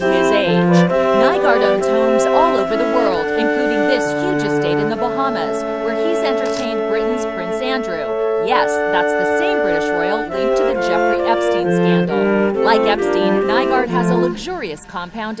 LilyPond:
<<
  \new Staff \with { instrumentName = "clarinet" } { \time 4/4 \tempo 4 = 134 c''4. d''8 e''4 d''4 | e''2. fis''4~ | fis''2. e''4~ | e''1~ |
e''2. fis''4~ | fis''2. e''4 | f''4 d''4 c''4 ais'4 | a'4 g'2 f'4 | }
  \new Staff \with { instrumentName = "horn" } { \time 4/4 g'4 a'8 b'8 c''4 d''4 | c''2 a'2~ | a'1~ | a'1~ |
a'2 cis''4 d''4~ | d''2. c''4~ | c''4. ais'8 a'4 g'4~ | g'8 f'4. e'4 f'4 | }
  \new Staff \with { instrumentName = "horn" } { \time 4/4 e'4 f'4 g'2~ | g'2 e'4 d'4~ | d'2. cis'4~ | cis'1~ |
cis'2 a'2~ | a'2. g'4 | f'2. d'4 | c'4 d'4 c'8 ais8 a4 | }
  \new Staff \with { instrumentName = "cello" } { \time 4/4 c'4 f4 c'4 b4 | c'2 cis'4 d'4~ | d'4 d2 a4~ | a1~ |
a2. d'4~ | d'2. c'8 ais8 | a4 ais4 f4 g4 | a4 ais8 g8 c'4 f4 | }
>>